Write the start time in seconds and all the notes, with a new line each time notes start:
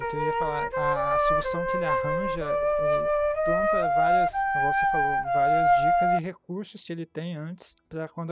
0.00 A#4
0.71 C5
0.95 D5
1.43 C5
2.39 D5
3.34 D#5
3.82 F5
4.32 G5
5.24 F5